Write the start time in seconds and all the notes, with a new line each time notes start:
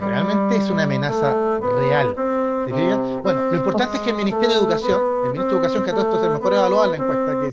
0.00 G3
1.07 A3
1.60 B3
2.16 C4
2.69 C3
3.23 C4
3.75 G#3
4.29 A3
4.81 B3
5.35 C4
5.90 A3
6.40 B3
6.98 C4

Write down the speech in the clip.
realmente es una amenaza real. ¿Te fijas? Bueno, lo importante es que el Ministerio de Educación, el Ministro de Educación, que a todo esto es el mejor evaluado en la encuesta que